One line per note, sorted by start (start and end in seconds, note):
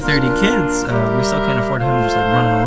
0.00 0.89 A#2
0.00 0.89 D4
0.00 0.89 F4
0.00 0.88 A#4
0.89 1.78 G3
0.89 1.77 G4
0.89 1.77 A#4
0.89 1.78 E5
1.78 2.65 A3
1.78 2.24 F4
1.78 2.65 C5
1.78 2.65 F5
2.24 2.65 D#4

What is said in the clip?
thirty kids. Uh, we still can't afford to have them just like running all